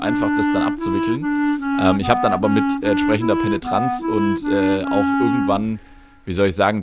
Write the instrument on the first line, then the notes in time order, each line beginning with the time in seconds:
clarinet
0.00 D4
0.77 E4
1.19 D4
1.58 C#4
1.99 B3
2.39 C#4
2.80 D4
3.18 E4
3.61 B3
3.99 E4
4.40 D4
4.80 C#4